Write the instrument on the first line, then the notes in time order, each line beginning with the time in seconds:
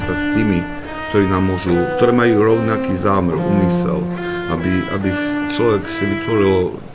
double bass
0.00 D4
0.84 D#4
1.70 B3
2.47 C4
3.36 F3
4.16 F4
4.59 E4
5.01 D4
5.83 E4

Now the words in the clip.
sa s tými, ktorí nám môžu, ktoré majú rovnaký zámer, úmysel, aby, aby človek si vytvoril